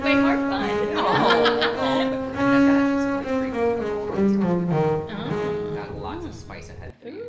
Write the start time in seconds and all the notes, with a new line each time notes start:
0.00 C#4
0.59 G#3
1.18 A#3
1.75 C4
2.34 C#4
3.23 C4
3.52 A#3
3.80 G#3
4.15 G3
4.42 F3
4.71 D#3
5.29 G#3